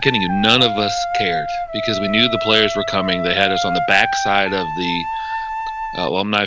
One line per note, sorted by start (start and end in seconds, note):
0.00 0.28 A5
0.28 0.55 G5
0.56 1.67 F5
1.67 3.34 E5
3.34 3.87 F5
3.87 4.43 G5
4.43 6.08 A5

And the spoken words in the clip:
kidding you. None of us cared because we knew the players were coming. They had us on the back side of the uh, alumni